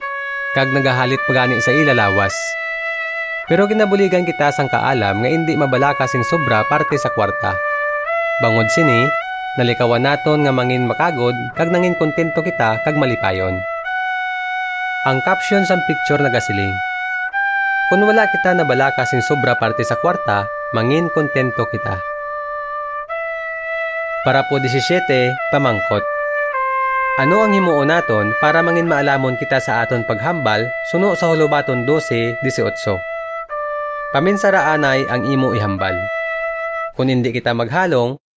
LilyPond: \new Staff \with { instrumentName = "trumpet" } { \time 4/4 \tempo 4 = 52 cis''4 d''4 e''4 fis''4~ | fis''4 cis''4 d''4 e''4 | fis''2 e''2 | fis''2. g''4 |
fis''4 d''2. | e''4 fis''4 e''8 d''8 c''4 | d''4 e''2.~ | e''4 d''2 e''4 | }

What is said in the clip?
Kag nagahalit pagani sa ila lawas. Pero ginabuligan kita sang kaalam nga hindi mabalaka sing sobra parte sa kwarta. Bangod sini, nalikawan naton nga mangin makagod kag nangin kontento kita kag malipayon. Ang caption sang picture nagasiling. Kung wala kita nabalaka sing sobra parte sa kwarta, mangin kontento kita. Para po 17, pamangkot. Ano ang himuon naton para mangin maalamon kita sa aton paghambal suno sa hulubaton 12-18? Paminsaraanay ang imo ihambal. Kung hindi kita maghalong,